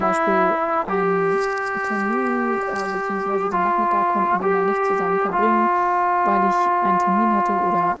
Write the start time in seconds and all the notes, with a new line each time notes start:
0.00 E4
0.88 G4
3.51 F4
4.42 G4
5.32 F4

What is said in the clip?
Beispiel einen Termin, äh, beziehungsweise den Nachmittag konnten wir mal nicht zusammen verbringen, weil ich einen Termin hatte oder